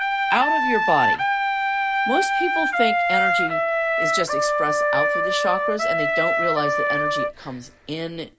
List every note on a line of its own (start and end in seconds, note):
0.00 0.38 G5
0.40 1.17 A5
1.18 2.72 G5
2.72 3.49 F5
3.49 4.26 E5
4.28 5.78 D5
5.78 6.55 E5
6.56 7.33 D5